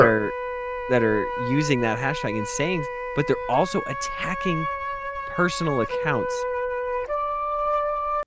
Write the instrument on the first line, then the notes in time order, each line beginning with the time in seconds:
flute
0.00 B4
3.52 C#5
5.89 B4
7.07 D5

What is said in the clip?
that are that are using that hashtag and saying, but they're also attacking personal accounts.